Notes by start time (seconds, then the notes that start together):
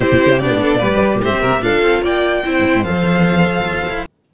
0.00 C4 E4 G4 C5
0.39 B3 D4 D5
0.61 A4
0.78 G3 G4 B4
1.23 C4 C5 E5
1.40 A#4
1.61 D4 F4 A4 F5
1.81 C4
2.02 A#3 D5 G5
2.44 C4 E4 C5
2.83 F3 A4 F5
3.64 F4
3.89 E4